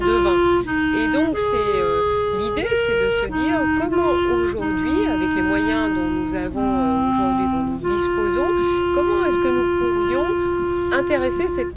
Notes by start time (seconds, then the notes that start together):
0.00 F4
0.64 D#4
1.32 G#4
2.61 A#4
3.28 D#4
3.88 F4
4.58 D#4
6.51 C4
7.81 F4